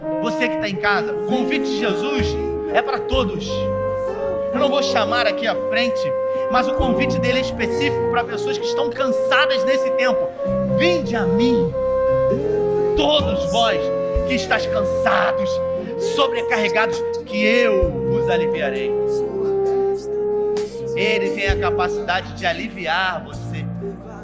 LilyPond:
\new Staff \with { instrumentName = "horn" } { \time 4/4 \tempo 4 = 87 dis'4 gis'2.~ | gis'4 c''4 cis''2 | c''2. ais'4 | gis'8 ais'8 c''2 cis''8 c''8 |
ais'4 c''4 gis'4 cis''4~ | cis''4 c''2 ais'4~ | ais'4 c''4 ais'4 gis'4 | g'4 gis'4 ais'4 gis'4 | }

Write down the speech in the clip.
você que está em casa, o convite de Jesus é para todos. Eu não vou chamar aqui à frente, mas o convite dele é específico para pessoas que estão cansadas nesse tempo. Vinde a mim, todos vós que estáis cansados, sobrecarregados, que eu vos aliviarei. Ele tem a capacidade de aliviar você,